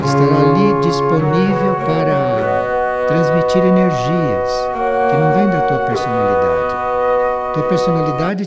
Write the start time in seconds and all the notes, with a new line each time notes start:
0.00 C#3 F4 G#4 C#5
1.19 F#3 F#4 A#4
1.48 G#3 B4
1.78 A#3 C#5
2.08 F#3
2.38 B3 D#5
2.69 B4
4.74 A#3 C#5 F#5
5.94 B3 B4 D#5